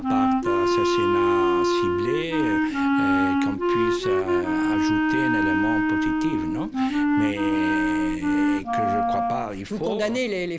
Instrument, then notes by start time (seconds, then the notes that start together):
clarinet
0.00 C4
0.42 F4
2.28 D#4
2.70 C#4
3.57 F4
4.00 F#4
4.24 F4
4.42 D#4
6.69 C4
6.89 D4
7.33 D#4
8.18 D4
8.63 A#3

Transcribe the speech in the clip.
par assassinat ciblé euh, qu'on puisse euh, ajouter un élément positif, non? Mais que je ne crois pas. Il Vous faut... condamnez les, les,